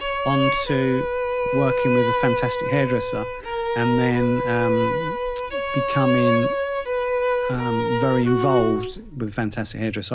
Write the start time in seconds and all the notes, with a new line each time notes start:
0.00 C#5
0.66 B4
3.44 A#4
4.14 B4
5.50 C#5
6.85 B4
7.58 A#4
8.24 F#4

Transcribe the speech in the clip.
onto working with a fantastic hairdresser, and then um, becoming um, very involved with Fantastic Hairdresser.